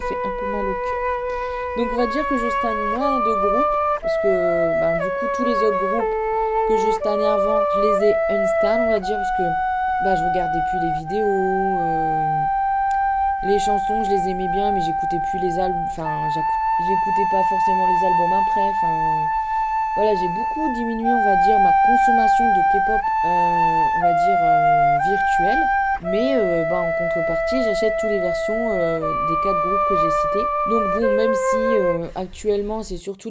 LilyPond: \new Staff \with { instrumentName = "flute" } { \time 4/4 \tempo 4 = 60 b'2 cis''4 d''4 | e''4 cis''4 a'4 d''4 | e''4 fis''2 g''4~ | g''1 |
a''1~ | a''4 g''2 a''4 | f''4 g''4 e''2~ | e''4 d''2 c''4 | }